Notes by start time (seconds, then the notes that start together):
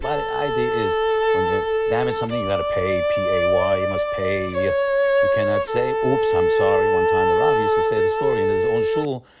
0.02 A4
2.30 D5
4.54 C#5
5.67 A4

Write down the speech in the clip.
the idea is when you damage something, you got to pay, P-A-Y, you must pay you cannot say, oops, I'm sorry. One time the Rav used to say the story in his own shul